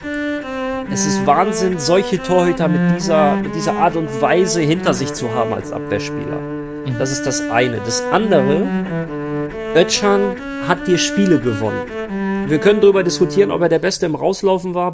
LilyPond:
\new Staff \with { instrumentName = "cello" } { \time 4/4 \tempo 4 = 139 d'4 c'4 g4 a4 | b4 c'4 f4 g4 | gis4 a2 fis8 d8 | a4 d2. |
d'2 b4 g4 | fis8 e8 d4 a4 b4 | cis'4 d'4. cis'8 b8 a8 | g4 a4 d2 | }